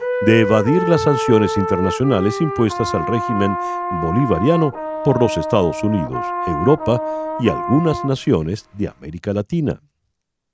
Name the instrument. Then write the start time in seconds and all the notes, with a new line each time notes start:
trombone
0.00 B4
0.64 A4
2.01 G4
2.68 F4
4.74 D#4
6.12 F4
6.78 D#4
7.44 F4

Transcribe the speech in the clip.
de evadir las sanciones internacionales impuestas al régimen bolivariano por los Estados Unidos, Europa y algunas naciones de América Latina.